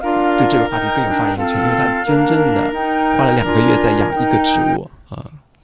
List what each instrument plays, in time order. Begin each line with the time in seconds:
0.00 bassoon D4, clarinet F4, oboe A#4, flute F5
0.69 clarinet D#4, bassoon D#4, flute G5
1.06 clarinet D4
1.36 clarinet C4, bassoon F4, oboe A4, flute F5
2.05 bassoon A#3, clarinet D4, oboe A#4
2.71 bassoon D#4, clarinet D#4, flute G5
3.43 bassoon D4, clarinet F4, flute G#5
4.10 clarinet D#4, bassoon D#4, flute G5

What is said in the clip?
对这个话题更有发言权，因为他真正的花了两个月在养一个植物啊、